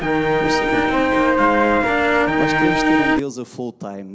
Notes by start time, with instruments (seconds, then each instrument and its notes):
0.00 cello D#3 D#4, flute A#4, trumpet G5
0.47 cello D#4
0.70 cello D4
0.88 cello C4, flute C5
1.14 cello A#3
1.37 cello G#3, trumpet F5
1.81 cello A#3 D4, flute A#4
2.27 cello D#3 D#4, trumpet G5
2.72 cello D#4